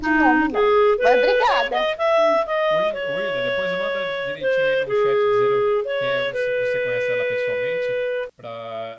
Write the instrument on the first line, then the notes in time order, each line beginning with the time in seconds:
clarinet
0.01 D#4
0.51 G#4
0.98 B4
1.47 C#5
1.72 D#5
1.97 E5
2.46 D#5
2.93 C#5
4.40 C5
4.87 G#4
5.84 C#5
6.33 B4